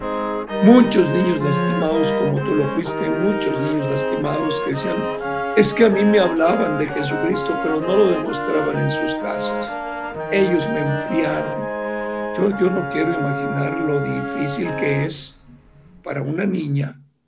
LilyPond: <<
  \new Staff \with { instrumentName = "clarinet" } { \time 4/4 \tempo 4 = 127 gis'4 dis''4 c''4 cis''4 | dis''4 c''4 ais'2 | c''4 cis''4 dis''4 f''4 | dis''8 gis''4 f''4 fis''4 f''8~ |
f''8 dis''4 f''4 g''4 f''8~ | f''4. g''2~ g''8~ | g''8 gis''2 f''4.~ | f''2. gis''4 | }
  \new Staff \with { instrumentName = "horn" } { \time 4/4 dis'4 ais'4 gis'2 | ais'4 gis'4 g'2 | gis'4 ais'4 gis'2~ | gis'4. c''4 cis''8 gis'4 |
ais'8 c''4 ais'2 c''8~ | c''8 ais'2. c''8~ | c''2~ c''8 gis'4.~ | gis'1 | }
  \new Staff \with { instrumentName = "trombone" } { \time 4/4 c'4 dis'2 f'4 | ais4 c'8 cis'8 dis'2~ | dis'4 f'4 dis'4 cis'4~ | cis'8 dis'4 gis'4 cis'8 dis'8 f'8~ |
f'16 fis'16 gis'4 f'4 dis'4.~ | dis'8 d'4 dis'2~ dis'8~ | dis'2~ dis'8 cis'4.~ | cis'2. dis'4 | }
  \new Staff \with { instrumentName = "cello" } { \time 4/4 gis4 g4 gis4 f4 | g4 gis4 dis4 dis'8 cis'8 | c'4 ais4 c'4 cis'4~ | cis'8 c'4 ais8 gis8 ais8 c'8 cis'8~ |
cis'8 c'4 d'4 dis'4 gis8~ | gis8 ais4 dis4 dis'8 d'8 c'8 | ais8 gis2 cis4.~ | cis2 cis'4 c'4 | }
>>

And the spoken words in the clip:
Muchos niños lastimados como tú lo fuiste, muchos niños lastimados que decían, es que a mí me hablaban de Jesucristo, pero no lo demostraban en sus casas. Ellos me enfriaron. Yo, yo no quiero imaginar lo difícil que es para una niña,